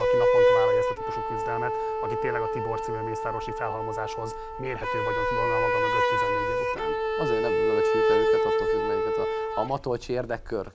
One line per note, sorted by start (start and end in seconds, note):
0.00 0.95 B4
0.95 4.83 A4
4.83 6.76 B4
6.78 9.68 A4